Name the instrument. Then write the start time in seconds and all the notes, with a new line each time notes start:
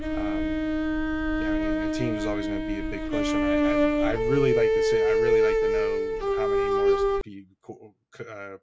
viola
0.00 D#4
3.10 D4
4.15 A4
6.21 G4